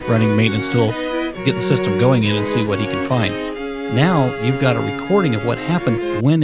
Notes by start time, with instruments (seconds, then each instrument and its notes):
0.00 cello B3, viola D#4, violin F#4 B4
0.44 cello A#3, viola C#4, violin F#5
0.86 cello B3, viola D#4, violin B4 D#5
1.10 viola E4
1.32 cello F#3, viola F#4, violin A#4 C#5
2.20 cello G#3, viola D#4, violin G#4 B4
2.65 cello A#3, viola C#4, violin F#4 C#5
3.09 cello C4, viola D#4, violin G#4 D#5
3.54 viola C#4, cello C#4, violin F5
4.46 cello C#3
5.34 cello C#4
5.53 cello C4, viola D#4
5.77 cello A#3, viola F4, violin C#5
6.00 cello G#3, violin C5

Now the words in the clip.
running maintenance tool, get the system going in and see what he can find. Now you've got a recording of what happened when